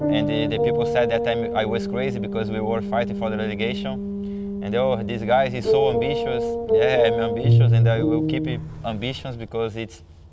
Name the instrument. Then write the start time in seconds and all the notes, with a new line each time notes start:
tuba
0.00 D4
0.55 A#3
1.56 G3
5.65 A3
5.91 A#3
6.68 A3
6.95 A#3
7.42 A#2
7.97 D#3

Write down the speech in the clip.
And the, the people said that I'm, I was crazy because we were fighting for the relegation. And oh, this guy is so ambitious. Yeah, I'm ambitious, and I will keep it ambitious because it's